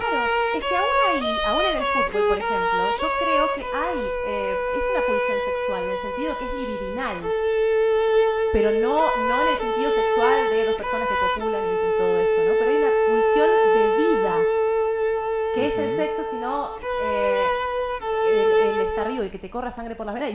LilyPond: \new Staff \with { instrumentName = "violin" } { \time 4/4 \tempo 4 = 100 ais'4 cis''4 dis''4 cis''8 gis'8 | ais'4 cis''4 b'2~ | b'1 | a'2. b'4 |
a'2 b'4 a'4~ | a'1~ | a'1 | b'2 a'2 | }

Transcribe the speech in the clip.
Claro, es que aún ahí, aún en el fútbol, por ejemplo, yo creo que hay, eh, es una pulsión sexual en el sentido que es libidinal, pero no, no en el sentido sexual de dos personas que copulan y todo esto, ¿no? Pero hay una pulsión de vida, que es el sexo, sino eh, el, el estar vivo y que te corra sangre por las venas.